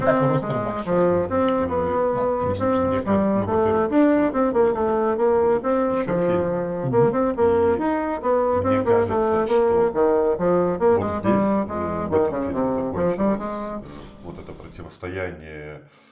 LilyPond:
\new Staff \with { instrumentName = "bassoon" } { \time 4/4 \tempo 4 = 139 c'4 gis4 f4 c'4 | b2 c'4 g4 | a4 d'4 c'8 ais8 a4 | ais4 c'4 f2 |
ais8 c'8 ais4 dis'4 b4 | c'8 ais8 a4 ais4 dis4 | f4 ais8 gis8 g4 gis4 | dis8 cis8 c4 f8 g8 gis4 | }